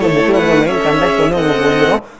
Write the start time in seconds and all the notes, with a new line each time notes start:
0.00 A3 E4 A4 C#5
0.33 B4 F#5
0.65 C#4 A4 C#5 E5
0.98 G#4
1.31 C4 A4 D#5
1.37 F#5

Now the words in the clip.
அந்த புக்கில் இருக்க மெயின் கண்டெக்ட்ஸ் வந்து உங்களுக்கு புரிஞ்சிடும்